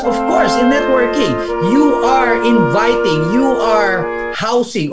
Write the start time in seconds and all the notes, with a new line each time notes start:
0.00 A3 C4 C5 F5
0.73 F4 D#5
1.47 A#3 A#4 D5
4.00 G#4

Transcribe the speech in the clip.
of course, in networking, you are inviting, you are housing